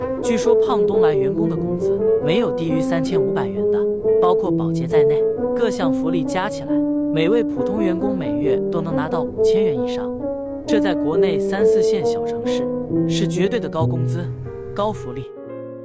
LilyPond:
\new Staff \with { instrumentName = "tuba" } { \time 4/4 \tempo 4 = 135 c'8 b8 a8 gis8 a8 g8 e8 f8 | g8 a8 b4 c'4 g4 | gis4 a4 e4 a4 | b4 c'4 cis'4 d'4~ |
d'4 b8 e'8 c'8 d'8 g4 | c'8 b8 a4 b4 cis'4 | d'4 g4 a4 ais4 | b4 e4 fis4 b,4 | }